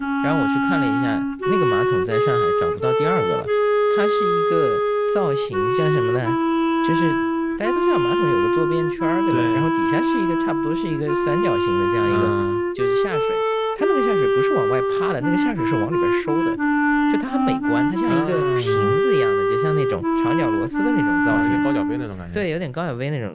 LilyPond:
\new Staff \with { instrumentName = "clarinet" } { \time 4/4 \tempo 4 = 87 cis'2 fis'4 gis'4 | a'4 gis'2. | fis'4 e'2 f'4~ | f'4 e'2. |
f'2~ f'8 g'8 a'4 | g'2 d'8 e'8 f'8 e'8 | d'4 c'8 d'8 e'8 fis'8 g'4~ | g'4 e'4 d'2 | }